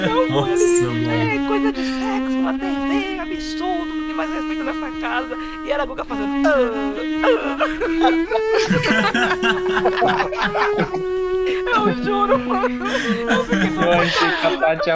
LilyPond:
\new Staff \with { instrumentName = "viola" } { \time 4/4 \tempo 4 = 138 dis'4 f'4 dis'4 cis'4 | c'2 cis'4 dis'4~ | dis'1~ | dis'2 cis'4 b8 cis'8 |
dis'4 cis'8 dis'8 e'4 a'4 | b'4 fis'2. | gis'4 fis'2 b4~ | b2 ais4 dis'4 | }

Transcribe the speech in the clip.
não, ele, Nossa, mano. é coisa de sexo na TV, absurdo, não tem mais respeito nessa casa. E era a Guga fazendo. "Ah, ah." Eu juro, mano. Eu Eu achei que a Tati ia